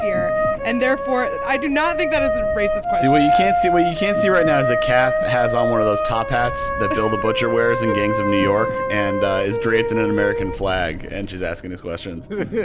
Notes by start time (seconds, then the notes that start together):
0.00 D#5
0.58 C#5
1.70 D#5
2.82 F5
3.91 D#5
6.13 C#5
7.23 C5
9.49 A#4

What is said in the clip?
here, and therefore, I do not think that is a racist question. See what you ask. can't see. What you can't see right now is that Kath has on one of those top hats that Bill the Butcher wears in Gangs of New York, and uh, is draped in an American flag, and she's asking these questions.